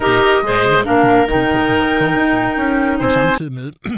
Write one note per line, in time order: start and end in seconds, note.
0.00 0.40 D#4
0.00 0.44 G4
0.00 0.41 A#4
0.00 0.83 D#5
0.42 0.85 G#3
0.42 0.84 G#4
0.42 0.85 C5
0.84 1.26 A#3
0.84 1.27 D4
0.84 2.97 A#4
0.84 1.27 F5
1.26 2.11 D#3
1.26 3.38 D#4
1.26 2.99 G5
2.15 2.56 D#4
2.56 2.99 C#4
2.98 3.38 C4
2.98 3.38 C5
2.98 3.38 G#5